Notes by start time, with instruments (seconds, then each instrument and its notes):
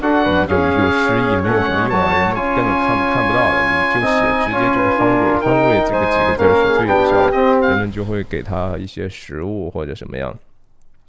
0.00 bassoon D4, trombone F#4, flute A4, oboe F#5
0.23 flute B4
0.47 bassoon C#4, trombone G#4, flute C#5, oboe F5
1.43 bassoon A3, trombone C#4, oboe F#5
1.69 bassoon G#3
1.89 bassoon F#3, trombone F#4, oboe A5
2.35 bassoon C#4, trombone F4, oboe G#5
4.00 bassoon C4, trombone D#4, flute D#5
4.50 bassoon C#4, trombone F4, flute C#5
4.75 flute B4
4.96 bassoon D4, flute A#4
5.40 bassoon D#4, trombone D#4, oboe G5
5.91 bassoon G#3, flute C5, oboe G#5
6.36 bassoon A#3, trombone C#4, flute A#4, oboe F5
6.64 flute G#4
6.85 bassoon B3, trombone D4, flute G4, oboe G5
7.07 oboe F5
7.31 trombone C4, bassoon C4, oboe D#5
7.61 oboe F5